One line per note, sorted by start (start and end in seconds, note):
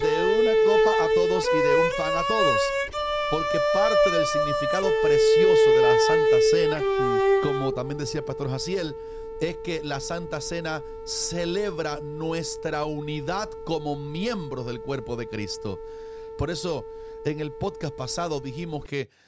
0.00 1.44 A4
1.44 1.91 B4
1.91 2.88 C#5
2.93 4.82 D5
4.82 6.76 A4
6.78 7.71 G4
7.71 18.84 A4